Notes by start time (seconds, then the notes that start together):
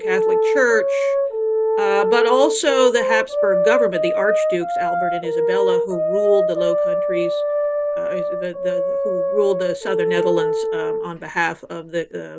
0.00 A4
0.67 C#5
1.30 A4
2.65 A#4
2.93 C5
3.29 D5
3.92 D#5
4.59 F5
5.23 A#4
5.90 D#5
6.55 D5
8.52 C#5
9.81 A4